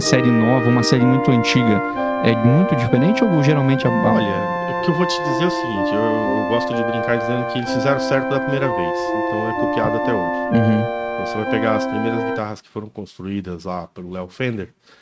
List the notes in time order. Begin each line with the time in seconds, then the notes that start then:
0.00 D#4 G4 A#4 D#5
0.98 D4 F4 F5
1.94 C4 D5 G5
2.43 A#3
2.86 C4 E4 C5
3.80 F3 F4 A5
4.79 F4
5.23 E4
5.73 D4 D5
6.24 C4
6.69 A#3 G5
7.65 C4 E4 C5
8.58 F4 A5
9.06 E4
9.54 D4 D5
10.02 C4
10.50 A#3 G5
11.43 C4 E4 C5
11.92 A#4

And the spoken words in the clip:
série nova, uma série muito antiga, é muito diferente ou geralmente a, a- Olha, o que eu vou te dizer é o seguinte: eu, eu gosto de brincar dizendo que eles fizeram certo da primeira vez, então é copiado até hoje. Uhum, Então você vai pegar as primeiras guitarras que foram construídas lá pelo Léo Fender,